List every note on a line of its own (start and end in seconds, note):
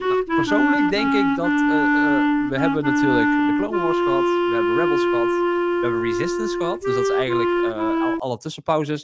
0.00 0.23 F#4
0.27 0.46 E4
0.46 0.92 D4
0.93 1.39 C#4
1.40 2.53 D4
2.53 2.76 C#4
2.80 3.69 D4
3.69 6.80 F4
6.81 7.26 G4
7.26 7.72 F4
7.75 8.20 E4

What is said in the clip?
Nou, persoonlijk denk ik dat eh, eh, we hebben natuurlijk de Clone Wars gehad, we hebben Rebels gehad, we hebben Resistance gehad. Dus dat is eigenlijk eh, al, alle tussenpauzes.